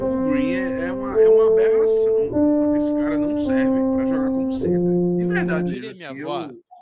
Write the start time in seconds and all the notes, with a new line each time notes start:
0.00 C4
1.12 A3
2.32 D4
3.45 C4
4.64 F3